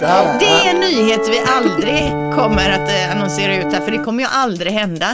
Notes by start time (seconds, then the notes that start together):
0.00 B3 D4 B4 G5
0.48 G3
0.91 A3 C#4 A4 E5
1.81 D3 D4 F#5
3.61 D4